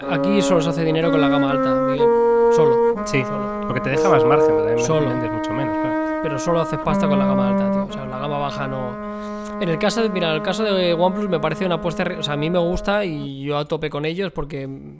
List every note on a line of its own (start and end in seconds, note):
0.00 0.99 C#3
0.99 1.48 C#4
1.48 1.97 C4
1.97 2.94 A#3
2.94 3.90 G#3
3.90 4.88 D#3
4.91 6.87 D#4
6.87 7.85 G3
7.87 13.27 G#3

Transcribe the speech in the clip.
Aquí solo se hace dinero con la gama alta, Miguel. Solo. Sí, Solo. porque te deja más margen, pero también Solo. vendes mucho menos, claro. Pero solo haces pasta con la gama alta, tío. O sea, la gama baja no. En el caso de, mira, en el caso de OnePlus me parece una apuesta. O sea, a mí me gusta y yo a tope con ellos porque